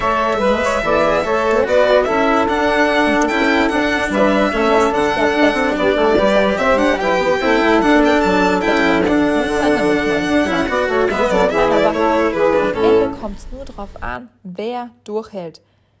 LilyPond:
<<
  \new Staff \with { instrumentName = "violin" } { \time 4/4 \tempo 4 = 146 e''1 | d''4 e''4 fis''2 | g''4 fis''4 e''2 | fis''2 d''2 |
e''8 fis''8 g''2 fis''8 g''8 | a''4 g''4 fis''2~ | fis''2. e''8 d''8 | e''8 d''8 cis''4 b'4 a'4 | }
  \new Staff \with { instrumentName = "saxophone" } { \time 4/4 cis''4 b'8 cis''8 d''4 cis''4 | b'4 a'2.~ | a'2 b'4 a'4~ | a'2 g'8 a'8 b'4 |
c''4 b'4 a'2~ | a'1~ | a'2 d''8 cis''8 b'8 a'8 | gis'4 a'4 gis'4 e'4 | }
  \new Staff \with { instrumentName = "cello" } { \time 4/4 a'4 b'4 a'8 gis'8 a'4 | fis'4 e'4 d'2 | e'4 d'2 cis'4 | d'2. g'4~ |
g'2 e'4 d'4~ | d'4 e'4 d'2~ | d'4. e'8 fis'4 b4 | e'2~ e'8 d'8 cis'4 | }
  \new Staff \with { instrumentName = "bassoon" } { \time 4/4 a4 gis4 e4 a4 | b4 cis'4 d'2 | cis'4 d'4 g4 a4 | d4 d'8 c'8 b8 a8 g4 |
c'8 d'8 e'8 b8 c'8 a8 d'4 | fis4 cis'4 d'4 d4~ | d4 d'8 cis'8 b8 a8 gis8 fis8 | e4 a4 e4 a,4 | }
>>